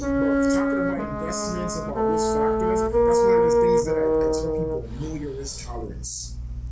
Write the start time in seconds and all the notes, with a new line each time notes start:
0.00 C#4
0.96 G#3
1.94 A3
2.91 A#3
3.83 D#3